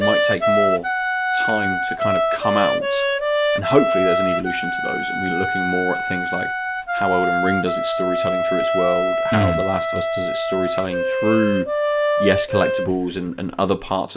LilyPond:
\new Staff \with { instrumentName = "clarinet" } { \time 4/4 \tempo 4 = 149 d''4 e''4 fis''2~ | fis''4 e''4 d''4 cis''4 | d''4 e''2 fis''4~ | fis''1~ |
fis''4 f''2 e''4~ | e''1~ | e''2. c''4~ | c''4 d''2 c''4 | }